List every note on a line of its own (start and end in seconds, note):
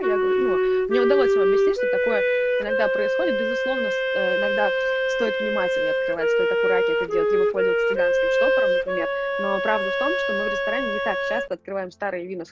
0.00 0.87 F#4
0.87 1.75 G4
1.75 2.64 B4
2.66 6.18 C5
6.18 7.06 A#4
7.07 7.52 G#4
7.54 7.95 A#4
7.95 8.83 C5
8.86 11.48 C#5